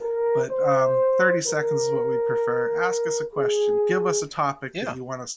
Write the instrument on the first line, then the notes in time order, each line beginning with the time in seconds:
horn
0.00 A#4
0.48 C5
1.45 A#4
3.32 G#4